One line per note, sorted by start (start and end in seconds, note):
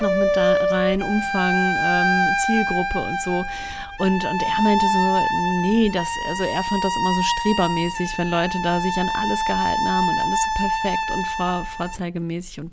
0.00 0.97 D5
0.97 3.97 G5
3.98 5.95 A5
5.95 7.95 A#5
7.95 11.95 A5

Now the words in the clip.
noch mit da rein, Umfang, ähm, Zielgruppe und so. Und, und er meinte so, nee, das, also er fand das immer so strebermäßig, wenn Leute da sich an alles gehalten haben und alles so perfekt und vor, vorzeigemäßig und